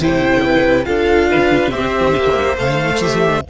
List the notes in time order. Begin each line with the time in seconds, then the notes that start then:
0.00 C3 E4 C5 G5
0.43 B4
0.84 D4 F4 A4 F5
1.31 B4
1.70 C4 G4 C5 E5
2.16 A#3
2.56 A3 A4 F5
3.01 G4 E5